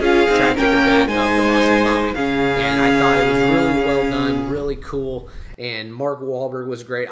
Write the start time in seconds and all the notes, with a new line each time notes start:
0.00 C#4 F4 G#4 F5
0.29 C4 D#4
0.54 A#3 C#4 A#4 G5
1.07 G#3 D#4 C5 G#5
2.14 C#3 C#4 G#4 F5